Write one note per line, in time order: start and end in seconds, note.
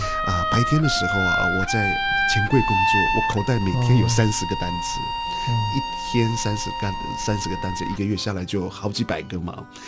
0.00 0.82 D#5
0.82 1.66 F5
1.66 2.49 G5
2.49 3.34 A5
3.36 7.98 A#5